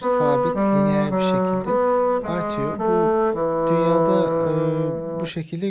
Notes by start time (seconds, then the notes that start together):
0.01 B3
0.54 G3
1.10 F#3
1.65 B3
2.22 G#3
2.78 A3
3.33 E3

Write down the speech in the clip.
sabit, lineer bir şekilde artıyor. Bu dünyada e, bu şekilde